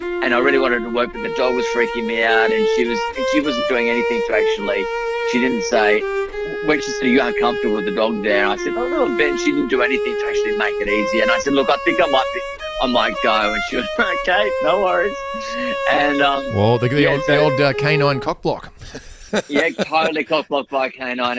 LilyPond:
\new Staff \with { instrumentName = "violin" } { \time 4/4 \tempo 4 = 105 f'2 ais'2 | a'4 ais'8 c''8 d''8 ais'4 a'8 | ais'2 gis'8 g'8 gis'4~ | gis'2~ gis'8 fis'8 f'4~ |
f'4 gis'2 c''4 | cis''2 dis''4 cis''8 f''8 | dis''8 cis''8 c''4 cis''2~ | cis''2 c''4 gis'4 | }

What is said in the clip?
and I really wanted to work, but the dog was freaking me out, and she was, and she wasn't doing anything to actually, she didn't say. When she said, you Are you uncomfortable with the dog there? And I said, A little bit. She didn't do anything to actually make it easier. And I said, Look, I think I might be, I might go. And she went, okay, no worries. And um, well, the, the Yeah, old, the old uh, canine cockblock. yeah, totally cockblocked by a canine.